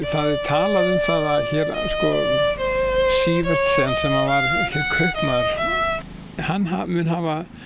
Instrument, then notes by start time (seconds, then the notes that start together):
violin
0.02 D5
1.74 D#5
2.13 D5
2.57 C5
3.43 C#5
3.86 D#5
4.27 F5
4.71 F#5
5.14 D#5
5.57 E5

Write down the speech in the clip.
Það er talað um það að hér sko Sývertsen sem var hér kaupmaður hann mun hafa